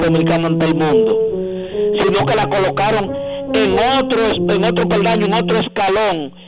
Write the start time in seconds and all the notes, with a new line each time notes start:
0.02 E3
0.87 A3
1.30 F#3
1.72 G#3
2.19 C#3
3.06 C#4
3.47 C4
3.69 A#3
3.90 C4
4.36 F3